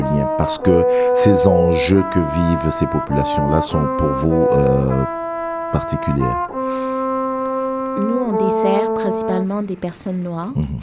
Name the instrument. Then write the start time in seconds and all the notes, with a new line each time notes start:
trombone
0.00 D#4
0.59 B3
1.93 E4
3.09 D4
3.70 C4
4.27 B3
4.89 E4
6.19 F4
6.52 C4
8.28 A3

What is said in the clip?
lien parce que ces enjeux que vivent ces populations-là sont pour vous euh, particuliers. Nous, on dessert principalement des personnes noires